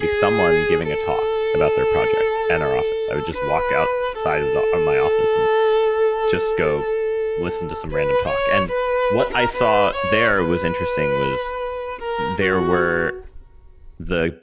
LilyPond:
\new Staff \with { instrumentName = "violin" } { \time 4/4 \tempo 4 = 145 gis'2 a'2~ | a'1 | b'2 a'2~ | a'1~ |
a'2. b'4 | cis''4 b'4. ais'8 b'4 | cis''4 b'2.~ | b'4 ais'4 fis'2 | }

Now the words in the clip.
be someone giving a talk about their project in our office. I would just walk outside of, the, of my office and just go listen to some random talk. And what I saw there was interesting was there were the